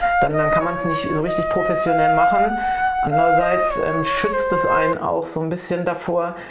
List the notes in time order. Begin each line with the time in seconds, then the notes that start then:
0.00 F5
0.31 D#5
0.59 C#5
1.24 D#5
1.86 F5
2.46 F#5
3.10 F5
3.40 D#5
3.70 C#5
4.32 C5